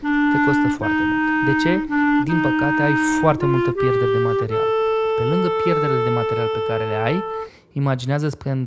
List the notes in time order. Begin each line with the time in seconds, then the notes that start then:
0.02 D4
0.79 D#4
1.87 D4
2.25 D#4
3.37 F4
3.74 G4
4.47 A4